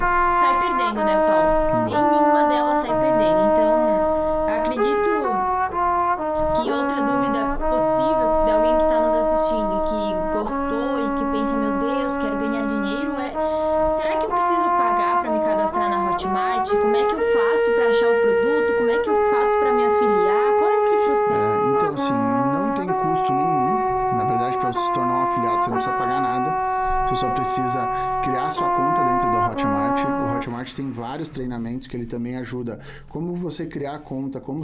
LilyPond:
\new Staff \with { instrumentName = "trombone" } { \time 4/4 \tempo 4 = 63 f'4 dis'4 d'4 dis'4~ | dis'4 gis'8 fis'8 f'8 dis'8 cis'4 | dis'2. cis'4~ | cis'2 dis'4 f'4 |
dis'8 f'8 fis'8 gis'8 ais'2 | gis'2. cis'4 | fis'2 f'4 fis'4~ | fis'2 f'4 cis'4 | }